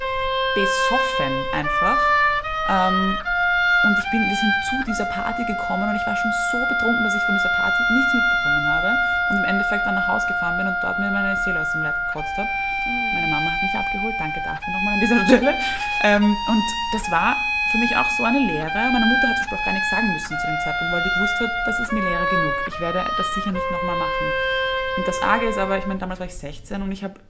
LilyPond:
\new Staff \with { instrumentName = "oboe" } { \time 4/4 \tempo 4 = 74 c''2 d''4 dis''4 | f''4 g''4 f''2~ | f''1~ | f''2. g''4~ |
g''2 gis''4 g''8 gis''8 | ais''4 gis''2 g''4 | gis''4 f''2 cis''4 | dis''4 c''2. | }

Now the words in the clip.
besoffen einfach. Ähm, und ich bin, wir sind zu dieser Party gekommen und ich war schon so betrunken, dass ich von dieser Party nichts mitbekommen habe und im Endeffekt dann nach Hause gefahren bin und dort mir meine Seele aus dem Leib gekotzt habe. Meine Mama hat mich abgeholt, danke dafür nochmal an dieser Stelle. Ähm, und das war für mich auch so eine Lehre. Meine Mutter hat zum Beispiel auch gar nichts sagen müssen zu dem Zeitpunkt, weil die gewusst hat, das ist mir Lehre genug. Ich werde das sicher nicht nochmal machen. Und das Arge ist aber, ich meine, damals war ich 16 und ich habe